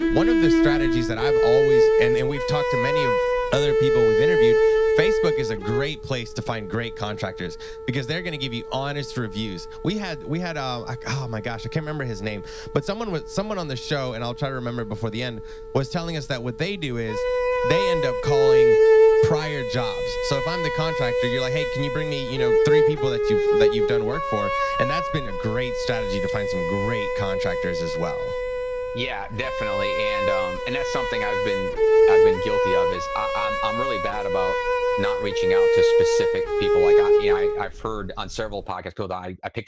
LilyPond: \new Staff \with { instrumentName = "viola" } { \time 4/4 \tempo 4 = 51 e'4 a'4 b'4 a'4~ | a'8. gis'16 a'2.~ | a'1~ | a'2~ a'8 b'4 a'8~ |
a'8 b'2~ b'8 a'8 gis'8~ | gis'8 cis''4 b'2~ b'8~ | b'4 c''4 b'4 a'8 b'8 | cis''4 b'4 ais'4 gis'4 | }